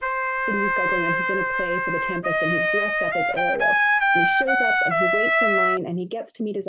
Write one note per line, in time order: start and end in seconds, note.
0.01 2.23 C5
2.23 3.11 D#5
3.11 3.33 F5
3.36 3.58 G5
3.59 4.00 G#5
4.00 4.44 G5
4.46 4.90 F#5
4.90 5.77 E5